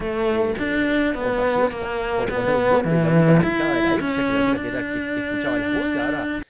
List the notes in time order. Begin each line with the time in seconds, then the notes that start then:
0.00 A3
0.58 D4
1.14 B3
1.70 A#3
2.30 B3
2.84 E3
3.42 E4
4.00 C#4
4.56 D4